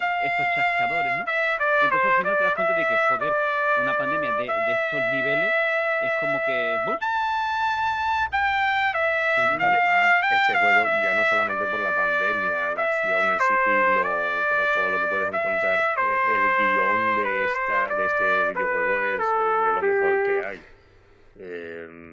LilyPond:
\new Staff \with { instrumentName = "trumpet" } { \time 4/4 \tempo 4 = 94 f''2 e''8 d''8 c''8 d''8 | e''4 d''2 e''4~ | e''2. a''4~ | a''4 g''4 e''4 f''4 |
g''8 f''8 e''4 d''2 | e''4 c''4 d''2 | e''4 c''2 b'8 c''8 | d''4 b'4 a'4 g'4 | }